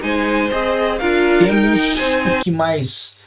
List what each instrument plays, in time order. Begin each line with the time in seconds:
0.00 cello G#3, viola D#4, violin C5 G#5
0.51 cello C4, viola G#4, violin D#5
0.98 cello D4, viola F4, violin A#4 F5
1.48 cello D#4, viola D#4, violin G5
1.95 cello C4, violin C5 G#5